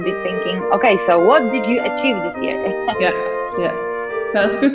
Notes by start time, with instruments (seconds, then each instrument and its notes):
0.00 tuba G3, trombone G4, horn A#4, trumpet D#5
0.30 tuba A3
0.57 tuba A#3, trombone F4, trumpet D5
1.17 tuba A3, horn C5, trumpet F5
1.48 trombone D#4
1.76 tuba B3, trombone D4, horn D5
2.32 tuba C4, trombone D#4, horn G4, trumpet D#5
2.62 tuba A#3
2.92 tuba A3, trombone F4, horn C5
3.51 tuba A#3, horn A#4, trumpet D5
4.08 tuba A3, trombone G4
4.39 tuba G3, trumpet D#5